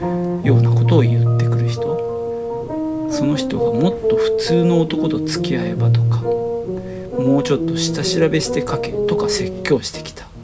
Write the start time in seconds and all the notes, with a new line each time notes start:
0.00 F3
0.44 A#2
1.76 A#3
2.68 D#4
3.10 D4
3.32 C4
3.56 A#3
4.01 A3
4.46 A#3
4.87 D#3
5.34 F3
5.76 A#2
6.23 A#3
6.65 F#3
7.12 B3
7.56 E3
8.01 F#3
8.45 B3
8.68 A#3
8.91 G#3
9.35 F#3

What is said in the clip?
ようなことを言ってくる人。その人がもっと普通の男と付き合えばとかもうちょっと下調べして書けとか説教してきた